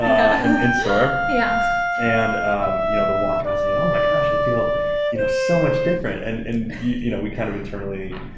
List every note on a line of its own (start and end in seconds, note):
0.00 0.43 A5
0.43 0.86 G5
0.86 2.58 F5
2.59 3.44 E5
3.44 5.15 D5
5.15 6.01 C5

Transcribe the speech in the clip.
uh, in, in store. yeah. And um, you know, they'll walk out saying, "Oh my gosh, I feel you know so much different." And and you, you know, we kind of internally